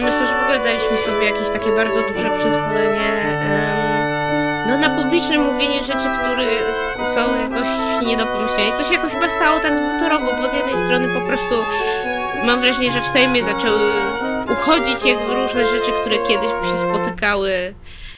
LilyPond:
<<
  \new Staff \with { instrumentName = "violin" } { \time 4/4 \tempo 4 = 112 d''2. cis''4 | d''4 e''4 fis''2~ | fis''2. e''4 | fis''2 e''4 dis''4~ |
dis''4 e''4 fis''2 | gis''4 a''4. gis''4 fis''8 | gis''4 fis''2 f''4 | dis''4 f''8 dis''8 cis''4 c''4 | }
  \new Staff \with { instrumentName = "oboe" } { \time 4/4 a'4 b'2 a'4~ | a'1~ | a'2 b'4 g'4 | c''4 b'4 g'8 a'8 b'4~ |
b'4 a'2 b'4~ | b'8 cis''2.~ cis''8~ | cis''8 b'8 ais'2 gis'8 ais'8 | c''2~ c''8 ais'4 a'8 | }
  \new Staff \with { instrumentName = "trombone" } { \time 4/4 fis'2 e'2 | d'4. cis'8 d'2~ | d'2. e'4~ | e'4 dis'4 e'4 fis'4~ |
fis'4 e'4 d'4 dis'4 | gis'2 fis'2 | f'4 cis'4. dis'8 f'8 g'8 | gis'8 fis'8 f'2. | }
  \new Staff \with { instrumentName = "tuba" } { \time 4/4 d'8 cis'8 b8 a8 gis4 a8 g8 | fis8 d8 a4 d2 | d'4 c'4 b4 c'8 b8 | a4 b8 c'4. b4~ |
b4 cis'4 d'4 b4 | f4 fis8 gis8 a8 b8 cis'4 | cis4 fis8 gis8 ais8 c'8 cis'4 | gis4 a4 ais4 f4 | }
>>